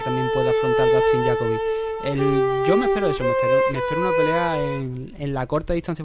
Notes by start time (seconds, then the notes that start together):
0.00 A4
2.17 G4
3.20 C5
3.74 B4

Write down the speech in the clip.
también puede afrontar Dustin Jacoby. El, yo me espero eso, me espero, me espero una pelea en, en la corta distancia